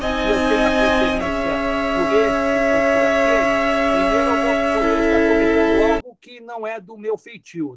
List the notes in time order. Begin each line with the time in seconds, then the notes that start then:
0.00 C4 D#4 D#5 G#5
1.20 C#4 G#4 C#5 E5
4.80 E4 A4